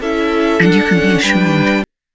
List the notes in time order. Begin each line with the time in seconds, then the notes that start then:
0.00 C#4 E4 A4 E5
0.60 D4 F#5
0.92 C#4
1.22 G3 D4 B4 G5